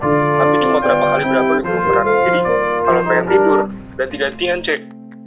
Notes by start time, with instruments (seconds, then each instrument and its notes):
0.00 tuba D3, trombone F4, horn A4, trumpet D5
0.41 tuba D4
0.60 tuba C4
0.81 tuba B3, horn D5, trumpet G5
1.20 tuba C4, trombone E4
1.26 horn G4
1.63 tuba F3, trombone F4, horn A4, trumpet C5
1.83 tuba G3, horn A#4
2.03 tuba A3, horn C5, trumpet F5
2.24 tuba F3
2.43 tuba A#3, trumpet D5
2.70 horn A#4
2.84 tuba F3, trumpet C5
3.04 trombone D#4, horn A4
3.27 tuba G3, trombone D4, horn G4, trumpet A#4